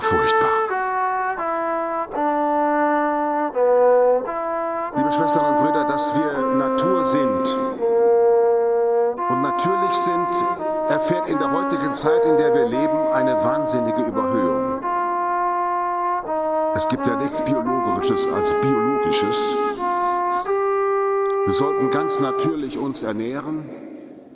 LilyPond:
\new Staff \with { instrumentName = "trombone" } { \time 4/4 \tempo 4 = 85 a'4 fis'4 e'4 d'4~ | d'4 b4 e'4 d'4~ | d'4 c'2 ais4~ | ais4 f'2 dis'4 |
cis'4 ais4 dis'2 | c'4 f'2 dis'4 | cis'8 dis'8 f'8 g'8 gis'2 | f'4 g'2. | }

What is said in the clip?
furchtbar. Liebe Schwestern und Brüder, dass wir Natur sind und natürlich sind, erfährt in der heutigen Zeit, in der wir leben, eine wahnsinnige Überhöhung. Es gibt ja nichts Biologisches als Biologisches. Wir sollten ganz natürlich uns ernähren